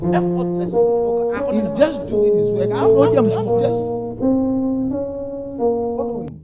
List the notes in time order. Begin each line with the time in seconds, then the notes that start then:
0.01 F3
0.72 A#3
1.36 C#4
2.10 G#3
2.80 A3
3.46 A#3
4.20 C4
4.90 C#4
5.58 A#3